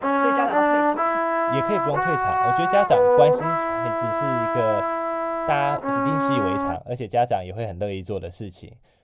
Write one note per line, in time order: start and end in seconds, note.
0.01 0.50 C#4
0.50 0.96 D4
0.96 1.93 E4
1.95 2.89 F#4
2.89 3.38 B3
3.39 5.81 E4
5.82 6.76 C#4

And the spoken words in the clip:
所以家长要退场了。也可以不用退场。我觉得家长关心孩子是一个大家一定习以为常，而且家长也会很乐意做的事情，